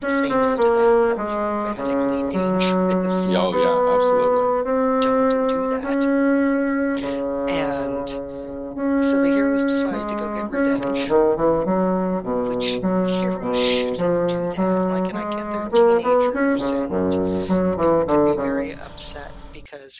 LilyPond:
\new Staff \with { instrumentName = "bassoon" } { \time 4/4 \tempo 4 = 103 cis'8 c'8 ais4 gis4 cis4 | fis2 b2 | c'2 cis'2 | cis2. cis'4~ |
cis'4 gis4 cis'8 cis8 dis8 e8 | fis4 b,4 fis4 b,4 | f4 fis4 gis4 ais8 b8 | cis'8 cis8 fis,4 fis8 e8 d8 cis8 | }